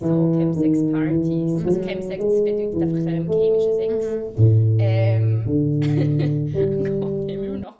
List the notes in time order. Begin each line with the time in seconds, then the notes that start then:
0.01 E3
0.55 D#3
1.09 E3
1.64 F#3
2.18 G#3
2.73 E3
3.27 A3
4.36 A2
5.45 D3
6.54 G3